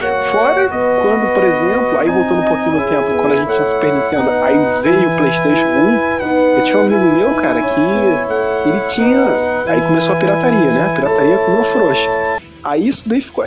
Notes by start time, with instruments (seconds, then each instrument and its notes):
0.00 tuba A#3, trombone F#4, horn C#5, trumpet F#5
0.70 tuba B3, horn B4, trumpet D#5
2.06 tuba C4, trombone D#4, horn D#5, trumpet G#5
2.75 tuba C#4, trombone E4, horn G#4
3.11 tuba B3
3.45 tuba A3, horn C#5, trumpet F#5
4.15 tuba B3, trombone D#4, horn B4
4.83 tuba E3, trombone E4, trumpet G#5
5.51 tuba E4
6.19 trombone B3, tuba D#4, trumpet F#5
6.89 trombone E4, tuba E4, trumpet G#5
7.27 tuba D#4
7.59 tuba C#4, horn C#5
7.93 tuba B3
8.27 tuba A3, trumpet F#5
8.97 tuba B3, trombone D#4, horn B4
9.65 tuba E3, trombone E4, trumpet G#5
11.04 tuba A3, horn C#5, trumpet A5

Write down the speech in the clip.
Fora quando, por exemplo, aí voltando um pouquinho no tempo, quando a gente tinha Super Nintendo, aí veio o PlayStation 1, eu tinha um amigo meu, cara, que ele tinha. Aí começou a pirataria, né? Pirataria comeu frouxa. Aí isso daí ficou.